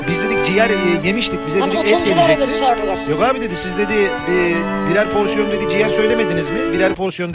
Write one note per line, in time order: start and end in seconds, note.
0.00 0.52 B3
0.00 1.03 D4
0.00 0.53 G4
0.00 0.49 G5
0.49 1.00 G3
0.49 1.02 D5
0.49 0.99 F#5
1.00 3.48 A3
1.00 3.49 C#4
1.00 3.99 A4
1.00 3.51 E5
3.49 4.98 D4
3.49 3.73 D4
3.49 4.50 F#5
3.73 3.98 C#4
3.99 4.24 B3
3.99 4.99 B4
4.24 4.49 A3
4.49 4.98 G3
4.49 5.24 E5
4.98 5.48 A3
4.98 5.48 C#4
4.98 6.94 A4
5.24 6.46 D5
5.48 5.97 D3
5.48 6.47 F#4
5.97 6.47 D4
6.46 6.94 C#4
6.46 6.94 E4
6.46 6.71 E5
6.71 6.94 F#5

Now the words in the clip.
Biz dedik ciğer e, yemiştik. Bize Yani dedik et gelecekti. şey. Yok abi dedi siz dedi bir, birer porsiyon dedi ciğer söylemediniz mi? Birer porsiyon